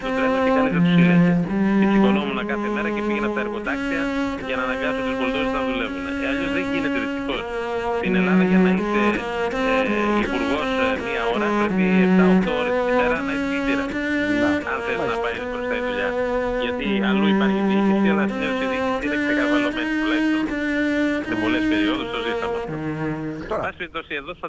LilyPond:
\new Staff \with { instrumentName = "cello" } { \time 4/4 \tempo 4 = 82 c'4 f4 g4 gis4~ | gis4 cis'4 c'2 | cis'2 ais4 fis4 | gis8 ais8 c'8 gis8 cis'8 c'8 ais8 gis8 |
fis4 b4 cis'4 d'4 | ais4 b2 g4~ | g4 c'4 d'4 dis'4 | d'4 dis'4 ais4 dis4 | }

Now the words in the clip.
το τρένο και κανείς δεν τους σύλλεγχε. Και σηκωνόμουν κάθε μέρα και πήγαινα στα εργοτάξια για να αναγκάσω τους μπολντόζες να δουλεύουν. Ε, αλλιώς mm-hmm. δεν γίνεται δυστυχώς. Στην Ελλάδα για να είσαι ε, υπουργός ε, μία ώρα πρέπει 7-8 ώρες την ημέρα να είσαι κλητήρας. Να. Αν θες να πάει μπροστά η δουλειά. Γιατί αλλού υπάρχει διοίκηση, αλλά συνήθως η διοίκηση είναι ξεχαρβαλωμένη τουλάχιστον σε mm. πολλές περιόδους το ζήσαμε αυτό. Τώρα. Πάση περιπτώσει εδώ θα